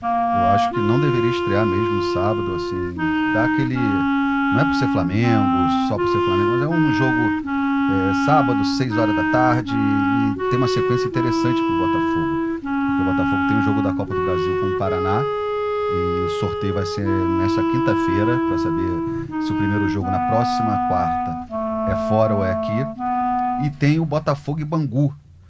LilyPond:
\new Staff \with { instrumentName = "clarinet" } { \time 4/4 \tempo 4 = 81 ais4 f'2. | dis'4 cis'2 c'4 | f'4 dis'4 cis'2 | dis'4 cis'4 fis'4 e'4~ |
e'4 cis'2 fis'4 | gis'2. e'4~ | e'2 dis'4 b4~ | b4 a2 b4 | }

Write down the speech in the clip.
eu acho que não deveria estrear mesmo no sábado, assim, dá aquele. Não é por ser Flamengo, só por ser Flamengo, mas é um jogo é, sábado, 6 horas da tarde, e tem uma sequência interessante para o Botafogo. Porque o Botafogo tem um jogo da Copa do Brasil com o Paraná, e o sorteio vai ser nesta quinta-feira, para saber se o primeiro jogo na próxima quarta é fora ou é aqui. E tem o Botafogo e Bangu